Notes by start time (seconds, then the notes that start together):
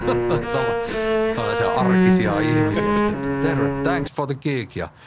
0.00 A#2
0.42 A#3
0.91 A3
1.35 A#3
1.79 F#3
2.27 D#3
2.72 G#3
3.13 C#3